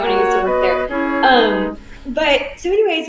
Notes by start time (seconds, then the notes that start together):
0.00 A#3 F#4 C#5 F#5
0.44 B3 B4 D#5
0.88 C#4 E4 G#4 C#5
1.30 G#3 D#4 B4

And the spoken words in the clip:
when I used to work there. Um, but so, anyways,